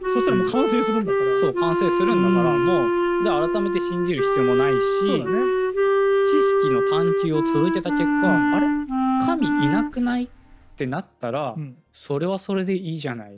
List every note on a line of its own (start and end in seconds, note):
0.00 0.51 F#4
0.51 1.03 A4
1.05 1.53 G4
1.53 4.14 F4
4.14 5.18 G4
5.22 5.73 F#4
5.73 7.29 G4
7.29 7.81 E4
7.85 8.86 D4
8.86 9.37 C4
9.37 9.89 D4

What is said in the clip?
そしたらもう完成するんだから、そう完成するんだから、もうじゃあ改めて信じる必要もないしそうだ、ね、知識の探求を続けた結果、あれ？神いなくない？ってなったら、うん、それはそれでいいじゃない。